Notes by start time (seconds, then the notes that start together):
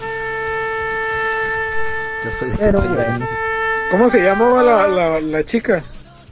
0.00 A4
2.73 F4
2.95 G4
3.19 A4
4.07 G4
4.55 D4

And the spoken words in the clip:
Ya sabía que Pero está llorando. bueno, ¿Cómo se llamaba la, la, la chica?